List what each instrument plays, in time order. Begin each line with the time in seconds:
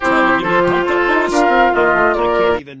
0.00 bassoon C4, clarinet E4, oboe G4, flute C5
0.43 bassoon F3, clarinet F4, oboe A4
0.62 oboe G4
0.85 bassoon F4, oboe A4
1.07 bassoon D#4
1.30 bassoon D4, oboe A#4, flute F5
1.48 bassoon C4
1.72 bassoon A#3, oboe F4, flute D#5
1.93 bassoon A3
2.14 bassoon A#3, oboe A#4, flute D5